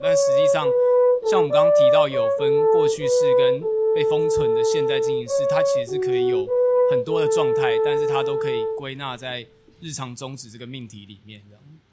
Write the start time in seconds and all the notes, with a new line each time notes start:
0.00 C#5
0.62 B4
1.22 A4
1.49 D5
2.10 C#5
2.38 A4
3.00 B4
3.61 A4
5.26 C#5
5.87 F#4
6.47 B4
7.07 A4